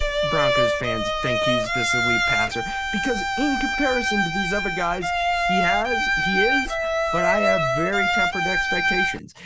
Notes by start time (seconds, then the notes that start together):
0.00 D5
0.83 D#5
1.66 F5
2.50 G5
5.01 F5
5.84 G5
6.69 E5
7.92 F5
8.31 G5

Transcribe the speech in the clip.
Broncos fans think he's this elite passer because, in comparison to these other guys, he has, he is, but I have very tempered expectations.